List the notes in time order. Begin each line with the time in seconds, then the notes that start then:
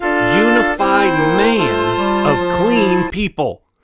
0.00 D4 F4 A4 F5
0.78 C4 E4 C5 G5
1.16 A#3
1.55 A3 F4 A5
1.97 G3
2.37 F3
2.71 E4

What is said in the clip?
unified man of clean people,